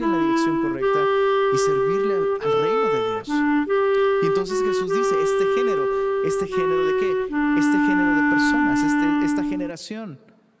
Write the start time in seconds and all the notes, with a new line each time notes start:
0.00 E4
0.79 G4
2.41 A4
3.27 D4
3.66 G4
4.46 F#4
4.86 G4
6.49 F#4
7.28 D4